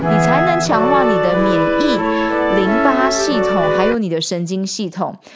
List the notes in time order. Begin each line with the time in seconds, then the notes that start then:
0.00 E3 B3 G#4 E5
0.67 F#3 F#4 A4 D5
1.30 G#3 E4 B4
1.97 A3 A4 C#5
2.29 B3 D5
2.64 C#4 E5
2.95 F#4
3.15 G4
3.26 F#3 F#4 D5
3.61 G#3 B4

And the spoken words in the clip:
你才能强化你的免疫、淋巴系统，还有你的神经系统。